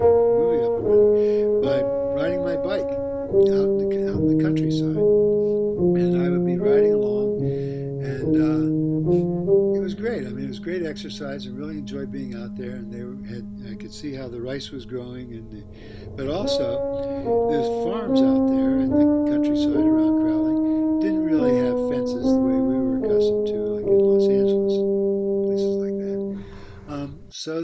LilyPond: \new Staff \with { instrumentName = "tuba" } { \time 4/4 \tempo 4 = 73 ais4 gis4 cis'2 | g4 dis4 gis4 f4 | gis4 cis4 dis4 f8 g8 | gis1~ |
gis1 | cis'4 ais4 c'4 d'4 | dis'2 b4 c'4 | gis4 g2. | }